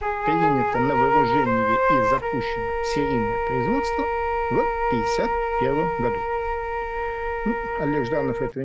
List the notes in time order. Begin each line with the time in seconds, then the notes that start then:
0.01 G#4
0.74 A#4
1.45 C5
2.21 A#4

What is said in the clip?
Принята на вооружение и запущена серийное производство в 1951 году. Ну, Олег Жданов этого